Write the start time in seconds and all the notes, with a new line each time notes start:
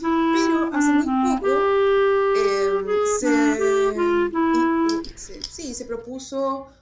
0.00 E4
0.71 D4
1.03 C4
1.41 G4
2.84 G#4
3.20 D4
3.57 G4
3.94 F4
4.31 E4